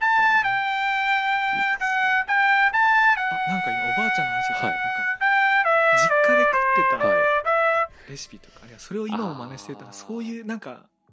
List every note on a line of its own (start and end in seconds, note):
0.00 0.43 A5
0.43 1.79 G5
1.79 2.25 F#5
2.27 2.72 G5
2.73 3.16 A5
3.16 5.19 F#5
5.20 5.64 G5
5.64 6.09 E5
6.09 6.52 D5
6.52 6.97 C5
6.99 7.44 D5
7.44 7.89 E5